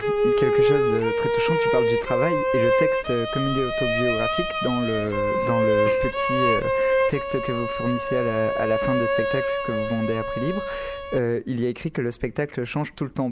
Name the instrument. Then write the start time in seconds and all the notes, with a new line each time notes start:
violin
0.00 G#4
1.01 A#4
2.05 C5
3.03 D#5
5.10 C5
6.12 C#5
6.61 C5
7.12 C#5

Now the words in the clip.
quelque chose de très touchant, tu parles du travail et le texte, euh, comme il est autobiographique, dans le, dans le petit texte que vous fournissez à la, à la fin des spectacles que vous vendez à prix libre, euh, il y a écrit que le spectacle change tout le temps.